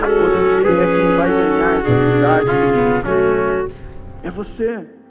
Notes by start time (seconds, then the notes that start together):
0.00 G#3 C#4 F#4 A4
0.33 F#3
0.62 F3 C#4 G#4 B4
1.23 F#3 F#4 A4
1.82 B2 D4 G#4
2.45 C#3 C#4 F4
2.73 B3
3.04 F#3 A3 C#4 F#4